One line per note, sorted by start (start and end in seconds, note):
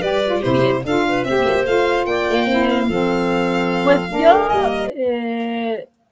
0.00 0.42 G3
0.00 0.23 G4
0.00 0.39 B4
0.00 0.42 D5
0.25 0.42 F4
0.39 0.82 E4
0.39 0.79 G4
0.39 0.83 C5
0.45 0.84 C3
0.84 1.23 D4
0.84 1.27 F4
0.84 1.05 A4
0.84 1.23 F5
1.08 1.27 B4
1.23 1.44 C4
1.23 1.66 G4
1.23 2.07 C5
1.23 1.64 E5
1.45 1.65 A#3
1.65 2.05 A3
1.65 2.47 F4
1.65 2.05 F5
2.05 2.45 A#3
2.05 2.46 D5
2.05 2.66 G5
2.45 2.86 C4
2.45 2.90 E4
2.45 2.87 C5
2.69 4.48 F5
2.87 4.10 F3
2.87 4.09 C4
2.87 4.10 A4
4.09 4.28 A#3
4.09 4.49 D4
4.09 4.90 A#4
4.28 4.48 A3
4.48 4.90 G3
4.48 4.90 A#3
4.48 4.89 D#5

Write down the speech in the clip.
Sí. Qué bien, qué bien. Eh, pues yo, eh,